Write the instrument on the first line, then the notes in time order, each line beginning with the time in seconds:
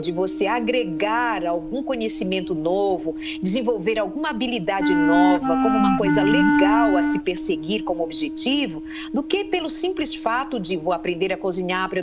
clarinet
0.00 D#4
4.78 D4
5.40 C4
6.02 D4
7.21 D#4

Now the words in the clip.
de você agregar algum conhecimento novo, desenvolver alguma habilidade nova como uma coisa uhum. legal a se perseguir como objetivo, do que pelo simples fato de vou aprender a cozinhar cozinhar para eu